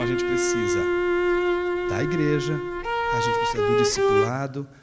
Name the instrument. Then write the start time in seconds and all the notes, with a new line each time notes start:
violin
0.00 F4
2.83 A#4
3.55 G#4
3.95 G4